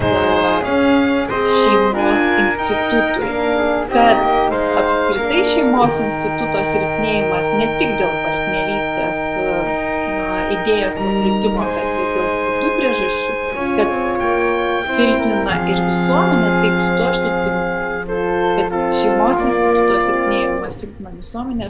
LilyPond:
<<
  \new Staff \with { instrumentName = "oboe" } { \time 4/4 \tempo 4 = 93 c''4 f''4 dis''4 gis''4 | g''4 f''4 dis''4 f''4~ | f''4 g''2.~ | g''1~ |
g''4 ais''4 gis''2~ | gis''2 g''2 | f''1 | c''4 a'4 d''2 | }
  \new Staff \with { instrumentName = "flute" } { \time 4/4 gis'2 c''4 ais'4~ | ais'4. gis'8 g'4 c''4 | ais'1~ | ais'1~ |
ais'2 c''2~ | c''4 cis''2 c''8 ais'8 | gis'1 | a'4 f'2. | }
  \new Staff \with { instrumentName = "horn" } { \time 4/4 dis'4 cis'4 gis'4 f'4 | dis'4 d'4 dis'2 | d'4 dis'2.~ | dis'1~ |
dis'1~ | dis'4 f'2 e'4 | c'1 | f'4 c'4 ais4 c'4 | }
  \new Staff \with { instrumentName = "double bass" } { \time 4/4 gis4 cis'4 c'4 d'4 | dis'4 ais4 c'8 ais8 gis4 | ais4 dis2.~ | dis2. dis'4~ |
dis'4 g4 gis2~ | gis4 cis'8 c'8 ais4 c'4 | f1~ | f2 ais2 | }
>>